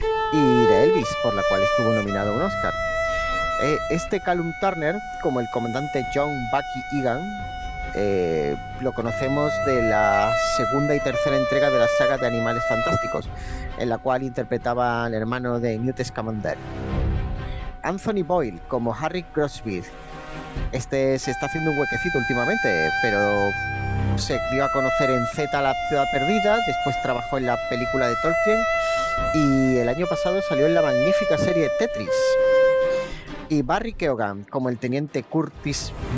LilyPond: \new Staff \with { instrumentName = "violin" } { \time 4/4 \tempo 4 = 58 a'4 d''4 e''2 | fis''1~ | fis''8. e''2 d''4 e''16~ | e''8. fis''2.~ fis''16~ |
fis''1~ | fis''8 g''2. e''8~ | e''8 f''2 e''4.~ | e''4 d''2 c''4 | }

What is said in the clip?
y de Elvis, por la cual estuvo nominado a un Oscar. Eh, este Callum Turner como el comandante John Bucky Egan. lo conocemos de la segunda y tercera entrega de la saga de Animales Fantásticos, en la cual interpretaba al hermano de Newt Scamander. Anthony Boyle como Harry Crosby, este se está haciendo un huequecito últimamente, pero se dio a conocer en Z La Ciudad Perdida, después trabajó en la película de Tolkien y el año pasado salió en la magnífica serie Tetris. Y Barry Keoghan como el teniente Curtis